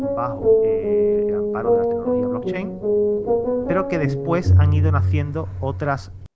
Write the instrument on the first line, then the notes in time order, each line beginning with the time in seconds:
tuba
0.00 C#4
0.42 A3
0.82 G#3
1.64 A#3
2.04 B3
2.43 F#3
2.81 G#3
3.26 A#3
3.44 B3
3.65 C#4
4.02 C#3
4.44 F#2